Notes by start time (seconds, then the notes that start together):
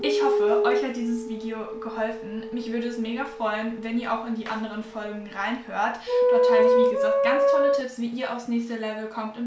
0.00 G#4
0.85 A4
6.07 B4
6.93 C#5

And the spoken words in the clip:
Ich hoffe, euch hat dieses Video geholfen. Mich würde es mega freuen, wenn ihr auch in die anderen Folgen reinhört. Dort teile ich, wie gesagt, ganz tolle Tipps, wie ihr aufs nächste Level kommt im